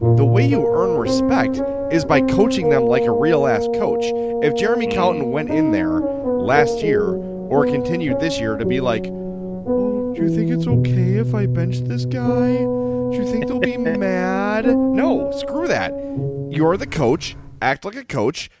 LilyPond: \new Staff \with { instrumentName = "tuba" } { \time 4/4 \tempo 4 = 115 ais,4 ais4 c'4 cis'4 | c'4 ais2.~ | ais2~ ais8 dis'4 cis'8 | b8 ais8 gis8 fis4 b4 cis'8~ |
cis'8 fis2 b4 e8~ | e8 b,2. b8~ | b1 | c'4 cis'2 cis4 | }